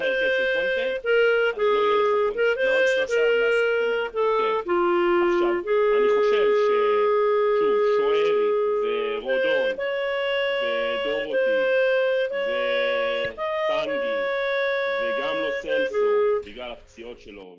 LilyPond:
\new Staff \with { instrumentName = "clarinet" } { \time 4/4 \tempo 4 = 117 c''2 ais'4 gis'4~ | gis'8 ais'8 c''4 ais'2 | a'4 f'2 gis'4~ | gis'1~ |
gis'2 c''4 cis''4~ | cis''2 c''2 | cis''2 dis''4 cis''4~ | cis''2~ cis''8 c''8 gis'4 | }